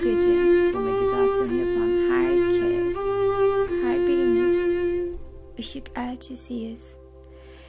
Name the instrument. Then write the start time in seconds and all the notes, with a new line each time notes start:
viola
0.00 F4
0.73 G4
1.49 F4
2.94 G4
3.68 F4